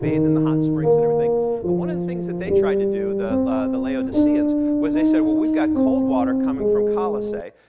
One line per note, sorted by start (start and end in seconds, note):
0.02 0.82 D#3
0.82 1.63 A#3
1.63 2.45 F3
2.48 3.29 G3
3.29 4.11 C4
4.13 4.93 D4
4.93 5.75 D#4
5.75 6.57 C4
6.58 7.40 G#3